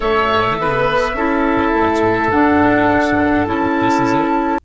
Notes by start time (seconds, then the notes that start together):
0.00 A3 A4 C#5 E5
0.60 B3 B4
1.13 C#4 E4 A4
1.74 A3
2.30 D4 F#5
3.45 C#4 E4 A5